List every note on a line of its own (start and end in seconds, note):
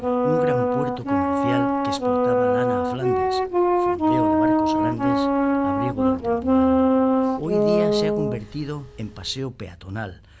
0.00 0.98 B3
1.01 1.99 C#4
1.99 2.97 B3
2.97 3.46 F#4
3.48 3.96 F4
3.96 4.94 D#4
4.94 5.92 C#4
5.93 6.18 C4
6.19 6.42 A#3
6.42 7.40 C4
7.40 8.38 G#3